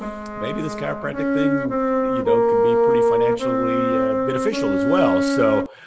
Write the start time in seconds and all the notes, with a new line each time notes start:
0.00 G#3
1.12 C#4
1.68 C4
2.24 A#3
3.38 C4
4.51 C#4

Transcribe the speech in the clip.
maybe this chiropractic thing you know could be pretty financially uh, beneficial as well. So